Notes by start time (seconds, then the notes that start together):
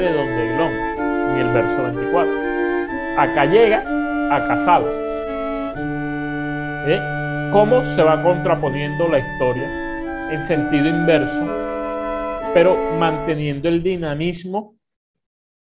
0.00 C#4 E4 A4 A5
0.96 D4 F4 F5
1.93 G4 A#4 G5
2.41 F4
2.86 C#4 E4 A4 A5
3.60 G5
3.83 D4 F5
4.76 A3 E5
5.26 C#4
5.74 D3 D4 F#5
8.61 F#3 A5
9.53 C#4 E4
10.04 G5
10.50 D4 F#5
11.44 G#3 B4 E5
12.40 A3 C#4 A4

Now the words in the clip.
de donde Eglón, en el verso 24. Acá llega a Casal. ¿Eh? ¿Cómo se va contraponiendo la historia en sentido inverso, pero manteniendo el dinamismo